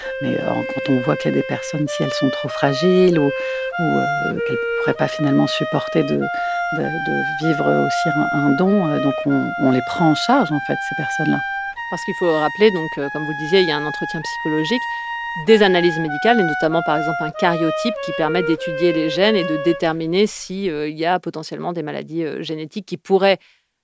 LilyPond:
\new Staff \with { instrumentName = "clarinet" } { \time 4/4 \tempo 4 = 97 c''2. d''4 | dis''4 c''4 f''4 ais'4 | dis''2 f''4 g''4 | f''2 dis''4 f''4~ |
f''4 g''2 ais''4~ | ais''4 gis''2 ais''4~ | ais''4 gis''4 fis''4 f''4 | dis''4 cis''8 ais'8 c''4 cis''4 | }